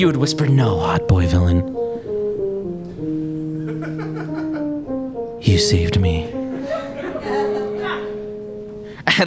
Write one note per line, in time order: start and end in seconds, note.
0.00 0.58 D#3
0.60 1.19 A#3
1.19 1.74 C4
1.74 2.03 A#3
2.06 2.35 G#3
2.37 2.63 G3
2.63 2.93 F3
2.98 4.27 D#3
4.27 4.53 D#4
4.53 4.83 D4
4.87 5.14 C4
5.14 5.43 A#3
5.46 6.01 G#3
6.01 6.31 A#3
6.32 6.60 C4
6.60 7.19 C#4
7.23 8.95 G#3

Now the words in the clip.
you would whisper, No, hot boy villain. You saved me. At